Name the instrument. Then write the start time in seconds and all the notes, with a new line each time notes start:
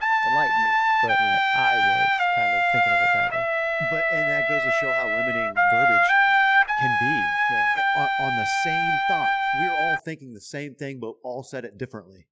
trumpet
0.00 A5
1.09 G5
2.19 F5
3.31 E5
5.56 F5
6.09 G5
6.67 G#5
7.76 G5